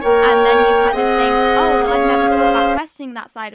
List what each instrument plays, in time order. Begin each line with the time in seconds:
0.00 bassoon A#3, clarinet A#4, oboe C#5, flute G5
0.91 bassoon C4, clarinet G#4, oboe D#5, flute F#5
1.86 bassoon C#4, oboe C#5, flute F5
2.30 oboe C5